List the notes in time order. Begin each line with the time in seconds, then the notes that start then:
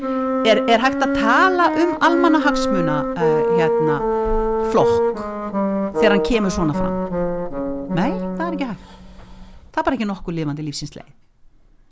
0.00 C4
0.81 C#4
1.59 D#4
2.00 C#4
2.37 C4
3.18 A#3
3.97 A3
4.77 A#3
5.12 G#3
5.51 G3
5.92 D#3
6.30 G#3
6.72 F#3
7.09 F3
7.49 C#3
7.88 F#3